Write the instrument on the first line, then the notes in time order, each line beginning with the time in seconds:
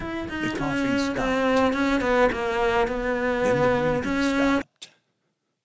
cello
0.00 E4
0.28 D#4
0.57 C#4
1.17 C4
1.73 C#4
2.01 B3
2.32 A#3
2.87 B3
4.04 C#4